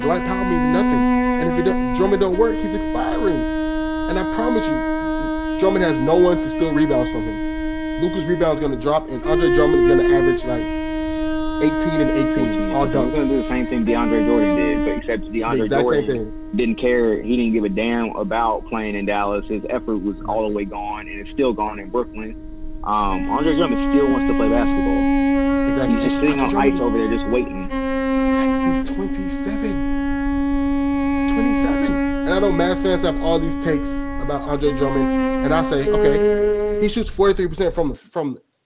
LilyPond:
\new Staff \with { instrumentName = "viola" } { \time 4/4 \tempo 4 = 52 b2 dis'2~ | dis'1 | f'4 dis'2. | d'4 dis'2.~ |
dis'1 | cis'1 | c'4 cis'2.~ | cis'2 c'4 gis4 | }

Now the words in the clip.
Dwight Powell means nothing. And if he don't, Drummond don't work, he's expiring. And I promise you, Drummond has no one to steal rebounds from him. Luka's rebound is going to drop, and Andre Drummond is going to average like 18 and 18. 18 all done. He's going to do the same thing DeAndre Jordan did, but except DeAndre Jordan didn't care. He didn't give a damn about playing in Dallas. His effort was all the way gone, and it's still gone in Brooklyn. Um, Andre Drummond still wants to play basketball. Exactly. He's just sitting on Drummond, ice over there, just waiting. He's 27. 27. And I know Mavs fans have all these takes about Andre Drummond, and I say, okay, he shoots 43% from the from